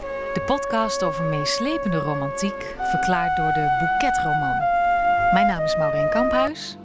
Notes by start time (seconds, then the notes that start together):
0.00 C#5
2.76 F#5
4.60 F5
5.55 D#5